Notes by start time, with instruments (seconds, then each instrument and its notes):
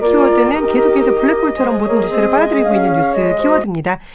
0.00 bassoon A#3, viola F4, horn A#4, flute D5
0.51 bassoon D#3, viola G4, flute D#5
1.55 bassoon G#3, viola G#4, horn C5
1.82 bassoon A#3, horn C#5
2.09 bassoon C4, horn D#5
2.36 bassoon G#3
2.62 bassoon C#4, flute F5
2.86 horn C#5
3.13 bassoon G#3, flute D#5
3.37 viola F#4, horn C5